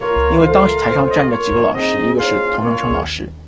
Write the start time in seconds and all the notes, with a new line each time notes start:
0.00 A#3 F4 A#4 C#5
0.40 A3 C5 F5
0.66 A#4
0.86 C5
1.09 D#5
1.30 A#3 A#4 C#5
1.73 C4 D#4 G#4 D#5
2.18 C#4 F4 F5
2.61 A#3 A#4 C#5
2.84 G#4